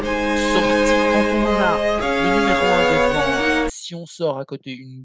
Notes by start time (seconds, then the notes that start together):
0.00 G#3 D#4 C5 G#5
1.42 G#4 D#5
2.00 C#4 C#5 F5
2.58 B3
3.08 F#5
3.15 A#3 C#4
3.39 D#4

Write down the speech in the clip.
sorti quand on a le numéro 1 des ventes, si on sort à côté une